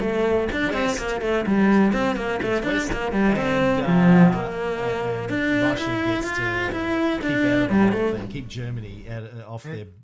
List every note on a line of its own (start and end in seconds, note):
0.00 0.48 A3
0.51 0.72 D4
0.72 0.96 C4
0.97 1.21 A#3
1.21 1.45 A3
1.46 1.93 G3
1.93 2.16 C4
2.16 2.40 A#3
2.42 2.62 A3
2.62 2.86 D4
2.91 3.12 A#3
3.12 3.36 G3
3.36 3.84 C4
3.86 4.33 F3
4.33 5.29 A#3
5.29 5.77 D4
5.77 6.23 E4
6.23 6.71 F4
6.72 7.20 E4
7.21 7.69 D4
7.69 7.92 G3
7.92 8.16 A3